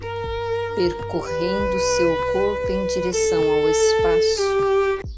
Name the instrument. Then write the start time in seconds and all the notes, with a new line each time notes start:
violin
0.01 A#4
1.25 B4
3.12 A4
4.37 G4